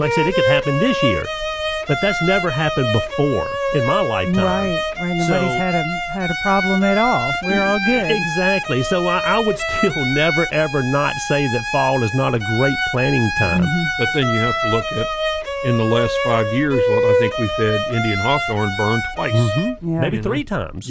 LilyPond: \new Staff \with { instrumentName = "violin" } { \time 4/4 \tempo 4 = 97 ais'8 c''8 cis''4 dis''4 f''4 | dis''4 cis''2 dis''4 | f''2 fis''4 f''4 | g''4 gis''4 dis''4. e''8 |
fis''4 gis''2. | fis''4 gis''4 fis''4 e''4 | dis''4 cis''2 b'4 | dis''4 f''4 fis''4 dis''4 | }